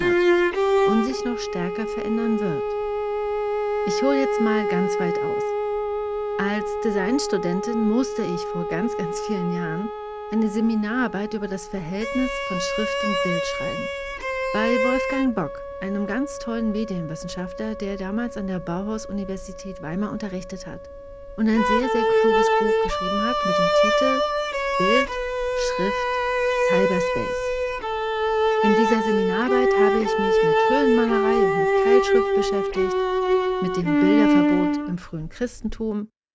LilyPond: \new Staff \with { instrumentName = "violin" } { \time 4/4 \tempo 4 = 55 f'8 g'8 gis'2.~ | gis'1~ | gis'2. cis''4~ | cis''4 c''4 cis''2~ |
cis''2.~ cis''8. b'16 | a'4 d''4. cis''8 b'4~ | b'4. a'4. g'8 a'8~ | a'8 g'4. fis'4 d'4 | }